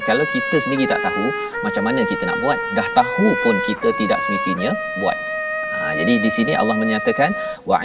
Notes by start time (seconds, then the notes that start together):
0.00 C#5
0.76 G#4
1.53 A#4
3.00 B4
3.80 C#5
4.57 D#5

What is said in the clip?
kalau kita sendiri tak tahu, macam mana kita nak buat? Dah tahu pun kita tidak semestinya buat. Ha, jadi di sini Allah menyatakan wa